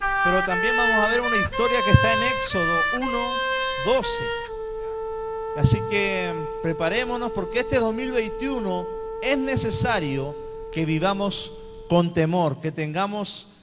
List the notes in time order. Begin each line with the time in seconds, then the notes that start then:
0.00 G4
0.48 A4
1.22 D5
1.52 C5
2.49 D5
3.00 C5
4.01 A#4
4.49 A4